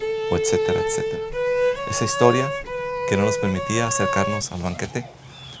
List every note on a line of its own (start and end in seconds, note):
0.00 1.31 A4
1.32 1.75 B4
1.75 2.63 C#5
2.66 3.54 B4
3.54 4.42 C#5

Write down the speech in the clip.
o etcétera, etcétera esa historia que no nos permitía acercarnos al banquete,